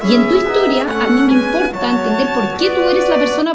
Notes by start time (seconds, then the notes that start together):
0.00 C#4 E4 G#4 E5
0.44 B3 D#4
0.85 A3 C#4 A4 F#5
1.29 G#3 B4 G#5
1.71 F#3 F#4 C#5 A5
2.58 B3 B4 D5